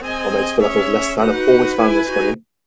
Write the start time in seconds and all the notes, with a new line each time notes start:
0.00 C4 G#4 D#5 G#5
0.59 C#4 C#5 E5
1.16 F#4 B4 F#5
1.22 D#4
1.76 E4 G#5
2.06 D#4 F#4